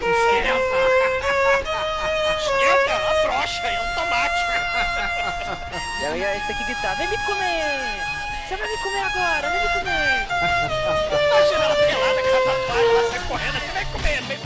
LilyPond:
\new Staff \with { instrumentName = "violin" } { \time 4/4 \tempo 4 = 146 ais'4 c''2 cis''4 | dis''2 cis''4 dis''4 | f''1~ | f''2 ais''4 gis''4~ |
gis''1~ | gis''4 ais''4 gis''4 f''4 | g''4 f''4 dis''4 d''4 | dis''8 d''8 c''2 ais'4 | }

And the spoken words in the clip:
Esquenta! Esquenta, ela brocha, é automático. Eu ia ter que gritar, vem me comer! Você vai me comer agora, vem me comer! Imagina ela pelada com a tatuagem, ela sai correndo, você vai comer, no meio do